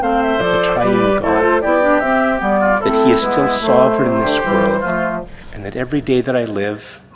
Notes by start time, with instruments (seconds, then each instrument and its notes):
0.00 bassoon A3, clarinet C4, oboe C5, flute F5
0.22 flute E5
0.39 bassoon F3, clarinet A4, flute D5
0.80 bassoon G3, clarinet G4, oboe B4
1.21 bassoon A3, clarinet E4, oboe A4, flute C5
1.41 clarinet F4
1.61 bassoon B3, clarinet E4, oboe G4, flute D5
1.81 clarinet D4
2.00 bassoon C4, clarinet C4, flute E5
2.37 bassoon G3, clarinet B3
2.43 flute D5
2.60 oboe F4
2.80 bassoon A3, clarinet C4, oboe E4, flute A4
3.21 bassoon G#3, clarinet B3, flute B4
3.59 clarinet A3, bassoon A3, flute C5
4.03 bassoon C3
4.21 bassoon D3, oboe G4
4.43 bassoon E3, clarinet G3
4.80 bassoon F3, clarinet A3, oboe F4